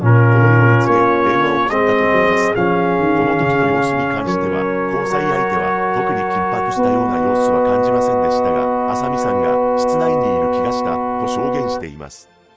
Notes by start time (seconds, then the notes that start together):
0.00 A#2 C#4 F4 A#4
0.86 A#3 C#5
1.69 G#3 C4 G#4 D#5
2.11 F#3
2.55 F3 C#4 F5
2.98 D#3
3.40 C#3
4.24 F#3 A#4 C#5
5.10 F#4
6.76 B3 B4 D#5